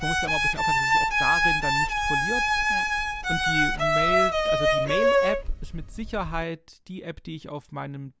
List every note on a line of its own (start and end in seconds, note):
0.00 0.27 F#5
0.27 0.54 G#5
0.57 1.10 A5
1.10 1.61 G#5
1.61 1.88 A5
1.88 3.23 G#5
3.23 3.77 F#5
3.79 4.31 E5
4.31 4.85 D#5
4.88 5.42 C#5